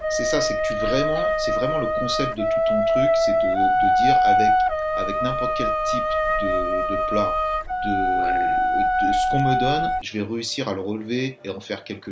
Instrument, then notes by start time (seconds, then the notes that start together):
flute
0.00 D#5
2.37 E5
3.55 F#5
4.68 D#5
7.66 F#5